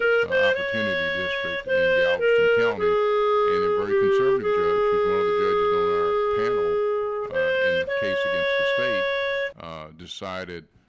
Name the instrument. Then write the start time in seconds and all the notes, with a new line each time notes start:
clarinet
0.00 A#4
0.29 C5
0.54 C#5
1.66 C5
2.18 A#4
2.77 G#4
3.87 G4
4.40 G#4
7.31 C5
7.86 C#5